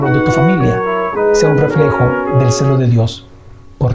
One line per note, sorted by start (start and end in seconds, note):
0.00 0.28 D#4
0.00 0.85 F#4
0.00 0.59 B4
0.00 0.59 F#5
0.31 0.56 E4
0.56 1.12 F#3
0.56 1.12 A#4
0.56 1.15 C#5
0.85 1.13 E4
1.12 1.69 G#3
1.12 1.41 D#4
1.12 1.68 G#4
1.12 1.70 B4
1.41 1.55 C#4
1.56 1.70 B3
1.70 1.98 A#3
1.70 2.83 C#4
1.70 2.82 F#4
1.70 2.26 A#4
1.98 2.26 B3
2.26 2.84 C#4
2.26 2.82 G#4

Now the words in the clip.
los de tu familia, sea un reflejo del celo de Dios por